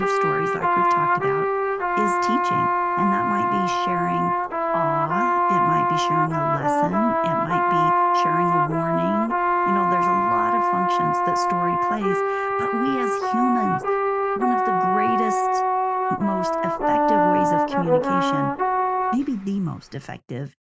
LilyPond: \new Staff \with { instrumentName = "trombone" } { \time 4/4 \tempo 4 = 100 g'4 f'4 g'4 f'4~ | f'2.~ f'8 e'8~ | e'8 f'2 e'8 d'8 e'8~ | e'8 f'2 e'4 f'8~ |
f'1 | g'2 fis'4 g'4 | fis'2. e'4 | d'4. cis'16 b16 cis'4 fis'4 | }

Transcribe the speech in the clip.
of stories, like we've talked about, is teaching. And that might be sharing awe. It might be sharing a lesson. It might be sharing a warning. You know, there's a lot of functions that story plays, but we as humans, one of the greatest, most effective ways of communication maybe the most effective